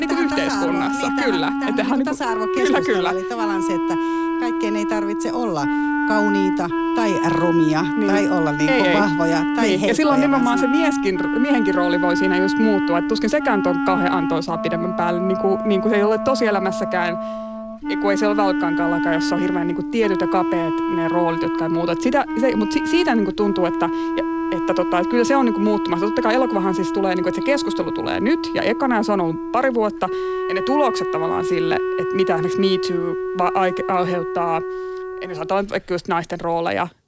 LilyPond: \new Staff \with { instrumentName = "clarinet" } { \time 4/4 \tempo 4 = 54 cis'2 fis'4 e'4~ | e'4 d'4 e'4 d'4~ | d'4 cis'4 d'2 | cis'4 a2. |
d'2 e'2 | dis'4 e'2.~ | e'2. fis'4~ | fis'1 | }